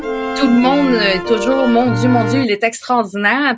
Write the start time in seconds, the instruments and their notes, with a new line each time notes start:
0.00 tuba A3, clarinet C4, oboe C5, violin F5
0.60 tuba F3, clarinet F4, oboe A4
1.24 tuba A#3, oboe A#4, violin D5
1.84 tuba A#2, clarinet D4, oboe F4, violin A#4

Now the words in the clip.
tout le monde est toujours mon Dieu, mon Dieu, il est extraordinaire.